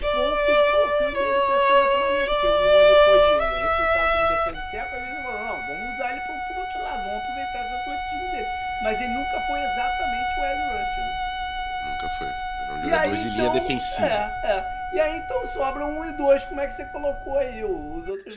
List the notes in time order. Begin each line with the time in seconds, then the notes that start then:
0.02 D5
1.14 C#5
2.26 D5
3.39 E5
4.53 F#5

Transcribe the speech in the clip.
poucos colocando ele dessa, dessa maneira. Porque como ele foi recrutado como defesa tackle, às vezes ele falou, não, vamos usar ele por, por outro lado, vamos aproveitar esse atleticismo dele. Mas ele nunca foi exatamente o Ed Rusher. Nunca foi. É um jogador aí, de linha então, defensiva. É, é. E aí então sobra um e dois. Como é que você colocou aí os outros